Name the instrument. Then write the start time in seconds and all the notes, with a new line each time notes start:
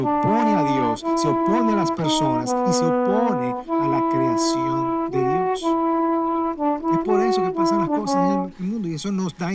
saxophone
0.00 D4
0.99 E4
1.99 D#4
2.43 B3
3.64 E4
5.09 F#4
5.58 E4
6.55 D4
6.80 E4
7.04 F#4
7.52 E4
7.87 D4
8.01 C#4